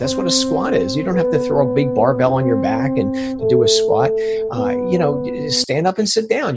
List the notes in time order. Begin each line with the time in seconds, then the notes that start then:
0.01 C4
1.12 B3
2.27 C4
3.39 A3
4.55 B3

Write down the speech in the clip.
That's what a squat is. You don't have to throw a big barbell on your back and to do a squat. Uh, you know, stand up and sit down.